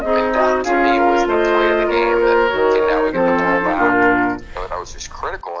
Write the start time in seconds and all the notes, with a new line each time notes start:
0.00 C4 D#4 G#4 D#5
0.34 F#4
0.63 C#4 F4 G#4 F5
0.96 A#4
1.26 A3 C5 D#5
1.87 A#3 A#4 C#5
2.21 C5
2.48 D#3 F#4 C#5
2.84 D#4
3.12 F3 C4 A4 C5
3.43 C#4
3.61 D#4
3.76 A#2 D4 F4 A#4